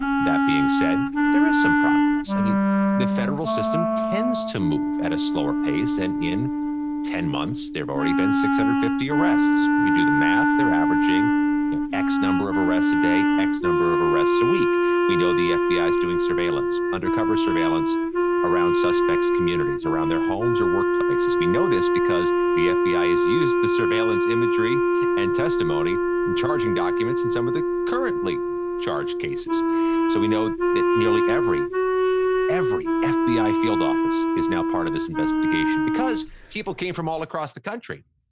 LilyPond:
\new Staff \with { instrumentName = "clarinet" } { \time 4/4 \tempo 4 = 53 cis'4 d'4 g4 a4 | d'2. cis'4 | d'2~ d'8 cis'8 d'4 | f'2. e'4 |
f'4. e'8 f'2~ | f'1~ | f'2 e'4 f'4 | fis'4 e'2 dis'4 | }